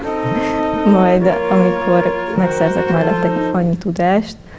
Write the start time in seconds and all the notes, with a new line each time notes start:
0.00 C4 D#4 A4 D#5
1.18 A#3 F4 A#4 C#5
2.35 D#3 F#4 C5
2.97 F3 F4 A4
3.26 D#4